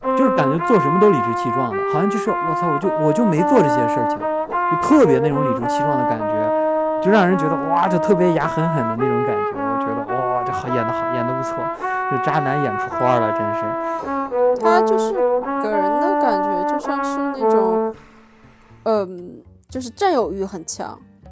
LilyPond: \new Staff \with { instrumentName = "trombone" } { \time 4/4 \tempo 4 = 107 c'4 f'2 g'4 | f'4 dis'4 d'4. dis'8 | f'4 ais8 c'8 d'4 dis'4~ | dis'4 cis'4 dis'4 e'4 |
gis'4 cis'4 fis'4 e'4~ | e'4 fis'2 e'4~ | e'4 cis'8 b8 a4 b8 cis'8 | d'2 cis'4 a4 | }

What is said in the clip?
就是感觉做什么都理直气壮的，好像就是我操，我就我就没做这些事情，就特别那种理直气壮的感觉，就让人觉得哇，就特别牙狠狠的那种感觉。我觉得哇，这好演的好，演的不错，就渣男演出花了，真是。他就是给人的感觉就像是那种，嗯，就是占有欲很强，